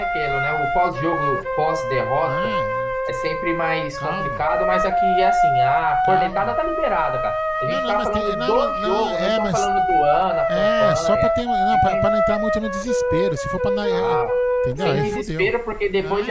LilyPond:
\new Staff \with { instrumentName = "flute" } { \time 4/4 \tempo 4 = 126 f''2 cis''4 c''4~ | c''1~ | c''16 cis''4 dis''4 f''4.~ f''16~ | f''16 fis''4 dis''2~ dis''8.~ |
dis''2. e''4 | fis''4. e''8 dis''4 e''4 | fis''4 e''4 dis''8 cis''8 b'4 | cis''8 b'8 ais'4 b'4 gis'4 | }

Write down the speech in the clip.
aquilo, né? O pós-jogo, pós-derrota, é, é, sempre mais calma. complicado, mas aqui é assim, a cornetada tá liberada, cara. A gente não, não, tá falando tem, do não, jogo, não, é, tá mas, falando do ano, É, só pra, ter, não, pra, pra, não entrar muito no desespero. Se for pra... Ah, entendeu? Sem Aí desespero, fudeu. porque depois de